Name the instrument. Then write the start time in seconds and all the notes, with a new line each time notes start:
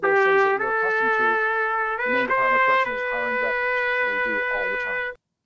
trumpet
0.02 G4
0.58 A4
1.98 B4
2.29 C5
2.85 B4